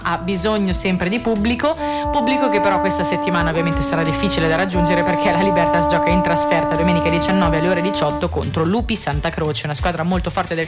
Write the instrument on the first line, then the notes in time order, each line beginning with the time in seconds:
trombone
0.00 E4
1.76 D4
3.56 C#4
4.72 D4